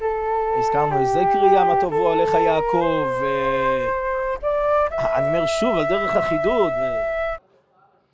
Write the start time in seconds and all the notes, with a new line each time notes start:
0.00 A4
0.90 G4
1.90 A4
2.52 A#4
2.80 C5
4.42 D5
4.90 E5